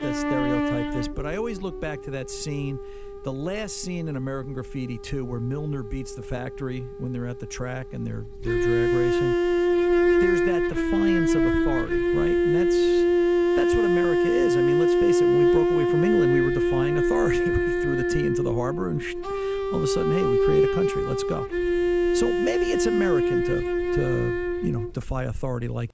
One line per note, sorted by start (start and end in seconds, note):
0.00 1.12 D4
1.12 8.46 G4
8.46 10.73 F4
10.74 11.87 E4
11.88 19.23 F4
19.23 21.49 G4
21.50 24.90 F4